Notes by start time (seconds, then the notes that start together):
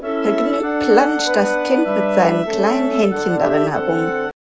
0.00 C#4 E4 A4 E5
0.60 D4 F#5
1.24 B3 B4
1.84 G3 E5
2.45 A3 C#4 A4
3.07 D3 D4 F#5
3.39 G4 E5
3.69 C4 A4 F#5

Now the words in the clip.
Vergnügt planscht das Kind mit seinen kleinen Händchen darin herum.